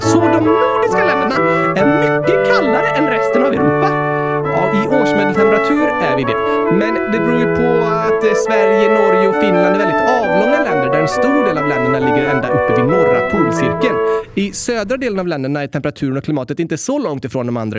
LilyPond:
<<
  \new Staff \with { instrumentName = "trumpet" } { \time 4/4 \tempo 4 = 135 a'8 b'8 cis''4 d''4 e''4 | fis''4 e''2. | d''2 e''4 fis''4 | e''4 d''4 cis''4 b'4~ |
b'2 cis''8 d''8 e''4~ | e''4 fis''8 g''8 a''4 g''4 | fis''8 e''8 d''4 e''4 fis''4 | d''4 e''4. d''8 cis''4 | }
  \new Staff \with { instrumentName = "horn" } { \time 4/4 e'4 a'2 b'8 cis''8 | d''2. cis''4 | a'1~ | a'4. gis'8 a'4. fis'8 |
gis'2 a'8 b'8 cis''4~ | cis''4 d''4 e''4 d''4 | cis''4 b'4 a'2 | b'2 a'8 gis'8 a'4 | }
  \new Staff \with { instrumentName = "trombone" } { \time 4/4 cis'8 d'8 e'4 fis'4 g'4 | a'4 b'4 a'4. g'8 | fis'2 e'4 d'4 | cis'4 d'4 e'2~ |
e'2. a'4~ | a'2. d'8 e'8 | fis'2 e'4 d'8 e'8 | fis'4 b4 e'2 | }
  \new Staff \with { instrumentName = "tuba" } { \time 4/4 a,4 a4 fis4 e4 | d4 g4 a2 | d2 cis'4 d'4 | a4 b4 cis'8 d'8 e'4 |
e2 a2~ | a4 d'4. cis'8 b4 | ais4 b4 cis'4 d'8 cis'8 | b8 a8 gis8 fis8 e4 a4 | }
>>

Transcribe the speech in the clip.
Så de nordiska länderna är mycket kallare än resten av Europa. Ja, i årsmedeltemperatur är vi det. Men det beror ju på att eh, Sverige, Norge och Finland är väldigt avlånga länder där en stor del av länderna ligger ända uppe vid norra polcirkeln. I södra delen av länderna är temperaturen och klimatet inte så långt ifrån de andra